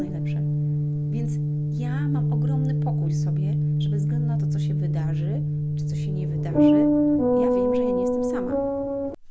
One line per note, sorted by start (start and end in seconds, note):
0.00 6.52 D3
6.54 7.18 D4
7.18 8.48 B3
8.48 9.13 C#4